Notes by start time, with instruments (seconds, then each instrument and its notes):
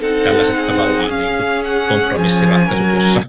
0.00 cello C4, viola D#4, violin A4 F#5
0.56 violin G#4
1.07 cello C#4, viola C#4, violin F5
1.64 violin F#5
2.15 cello F3, violin G#5
2.66 cello F#3, violin A#4